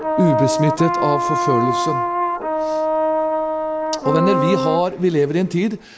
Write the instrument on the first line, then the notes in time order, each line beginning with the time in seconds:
trombone
0.00 D#4
0.78 F4
2.41 D#4
4.01 C4